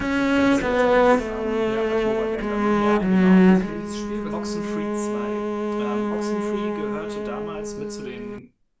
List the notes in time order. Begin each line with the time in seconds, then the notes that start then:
0.00 C#4
0.61 B3
1.18 A3
2.41 G#3
3.01 F#3
3.61 G#3